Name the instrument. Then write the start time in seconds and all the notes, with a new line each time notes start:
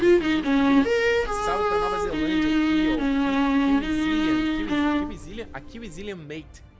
viola
0.00 F4
0.21 D#4
0.43 C#4
0.85 A#4
1.25 G#4
2.13 D#4
2.97 C#4
3.81 D#4
4.68 D4